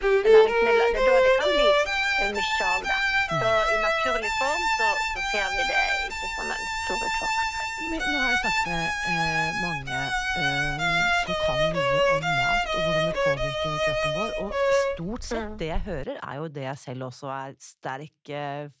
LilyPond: \new Staff \with { instrumentName = "violin" } { \time 4/4 \tempo 4 = 128 g'8 a'8 ais'4 c''4 d''4 | g''4 a''4 g''4 e''4~ | e''4 a''2 g''4~ | g''4 a''2.~ |
a''4 fis''4 a''8 gis''4.~ | gis''4 fis''2 f''4 | dis''4 cis''4 f''4 dis''4 | cis''8 dis''2~ dis''8 cis''4 | }